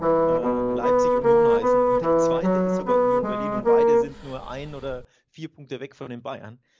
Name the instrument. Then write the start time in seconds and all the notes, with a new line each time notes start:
bassoon
0.00 E3
0.41 B2
0.81 B3
1.22 A#3
1.60 B3
2.01 E3
2.42 F#3
2.85 B3
3.22 G#3
3.64 A#3